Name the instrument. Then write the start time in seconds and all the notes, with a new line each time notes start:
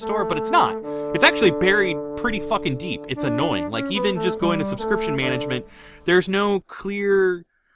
bassoon
0.00 A3
0.81 D3
3.15 D4
3.72 C#4
3.93 B3
4.14 A3
4.40 G3
4.77 A3
5.19 D3